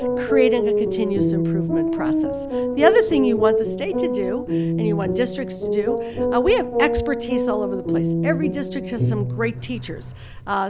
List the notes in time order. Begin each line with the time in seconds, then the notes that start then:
0.00 B3
0.28 A3
0.56 G#3
0.84 F#3
1.15 E3
1.68 E4
1.96 D#4
2.22 C#4
2.50 B3
2.79 A3
3.09 G#3
3.38 A3
3.63 F#3
3.91 B3
4.47 E3
5.06 F#3
5.60 G#3
5.86 A#3
6.17 B3
6.72 A#3
7.28 B3
7.85 E3
8.41 F#3
8.99 B2